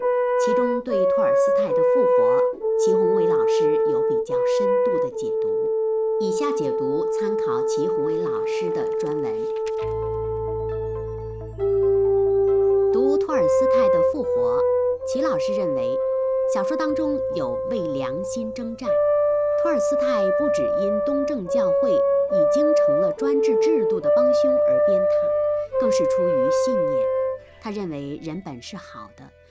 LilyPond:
\new Staff \with { instrumentName = "horn" } { \time 4/4 \tempo 4 = 70 b'4 cis''4 b'4 a'4~ | a'4 b'4 a'2~ | a'1~ | a'4. g'2 c''8~ |
c''8 b'4 c''2~ c''8~ | c''2 d''2~ | d''4 cis''4 d''4 a'4 | d''2 c''2 | }